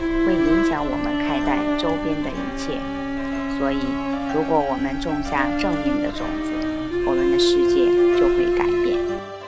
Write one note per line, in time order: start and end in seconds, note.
0.00 0.76 E4
0.76 2.30 D4
2.33 5.35 C#4
5.35 6.12 D4
6.15 6.91 D#4
6.91 9.19 F4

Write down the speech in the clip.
会影响我们看待周边的一切。所以，如果我们种下正面的种子，我们的世界就会改变。